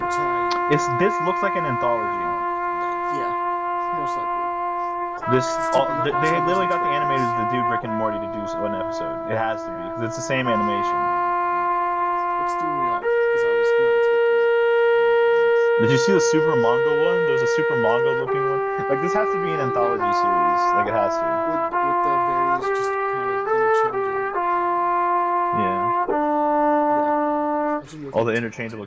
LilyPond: \new Staff \with { instrumentName = "trombone" } { \time 4/4 \tempo 4 = 69 f'1~ | f'2 e'4 f'4~ | f'4 e'2. | f'2. ais'4~ |
ais'1~ | ais'4 g'2 f'4 | e'4 f'4 g'4 a'8 g'8 | f'2 d'2 | }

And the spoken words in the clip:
which I It's this looks like an anthology. yeah, most likely. This all, they, honest, they literally got the animators, the dude Rick and Morty, to do an episode. It has to be because it's the same animation. Which threw me off because I was not expecting that. Did you see the super manga one? There was a super manga looking one. Like this has to be an Oh, yeah. anthology series. Like it has to. With with the various just kind of interchanging, um, Yeah. Yeah. I'm just looking All the interchangeable